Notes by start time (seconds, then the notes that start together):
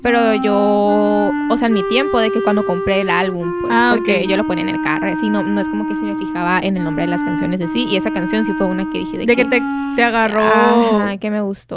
0.00 C4
0.83 D4
1.67 G4
3.38 F4
4.21 D#4
6.73 D4
7.57 D#4
9.28 C#4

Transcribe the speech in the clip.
Pero yo, o sea, en mi tiempo de que cuando compré el álbum, pues, Ah, porque yo lo ponía en el carro, así, no, no es como que si me fijaba en el nombre de las canciones de sí, y esa canción sí fue una que dije de, De que te, te agarró. Ajá, que me gustó.